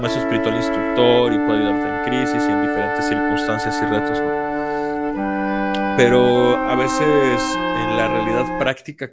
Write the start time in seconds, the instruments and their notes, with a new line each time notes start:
0.00 bassoon C#4, clarinet E4, oboe A4, flute E5
1.20 clarinet D4, bassoon D4, flute F#5
3.92 bassoon D3
5.13 bassoon G3, oboe B4, flute G5
6.32 bassoon C4, clarinet D#4, oboe C5
7.52 bassoon F3, flute G#5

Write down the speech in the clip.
maestro espiritual instructor y puede ayudarte en crisis y en diferentes circunstancias y retos, ¿no? Pero a veces en la realidad práctica